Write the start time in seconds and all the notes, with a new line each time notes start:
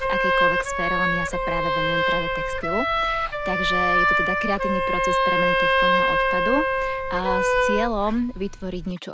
0.00 C5
0.64 C#5
1.31 C5
2.62 E5
3.31 D5
4.59 C5
7.23 B4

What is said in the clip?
v akejkoľvek sfére, len ja sa práve venujem práve textilu. Takže je to teda kreatívny proces premeny textilného odpadu a s cieľom vytvoriť niečo